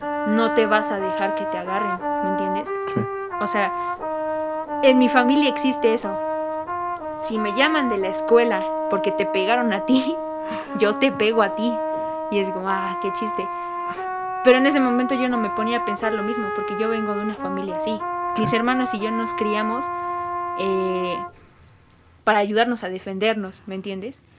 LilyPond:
\new Staff \with { instrumentName = "trombone" } { \time 4/4 \tempo 4 = 90 d'4. dis'4 f'8 d'4 | g'4 f'4 dis'4 d'4~ | d'4 dis'4 f'8 dis'8 f'4 | dis'1 |
cis'4 dis'2 f'4~ | f'4 fis'2 f'4 | gis'2 cis'8 dis'8 f'4 | fis'8 f'2.~ f'8 | }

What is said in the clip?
no te vas a dejar que te agarren, ¿me entiendes? Sí. O sea, en mi familia existe eso. Si me llaman de la escuela porque te pegaron a ti, yo te pego a ti. Y es como, ah, qué chiste. Pero en ese momento yo no me ponía a pensar lo mismo, porque yo vengo de una familia así. Mis hermanos y yo nos criamos eh, para ayudarnos a defendernos, ¿me entiendes?